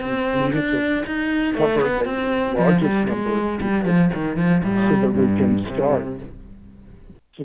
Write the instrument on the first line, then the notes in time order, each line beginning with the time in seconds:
cello
0.00 C4
0.53 D4
1.06 D#4
1.54 A3
1.81 B3
2.05 C4
2.58 F3
2.81 G3
3.08 G#3
3.60 G3
3.85 F3
4.14 D#3
4.36 F3
4.63 G3
5.13 G2
5.68 C3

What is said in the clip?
We need it to cover the largest number of people Uh-huh. so that we can start to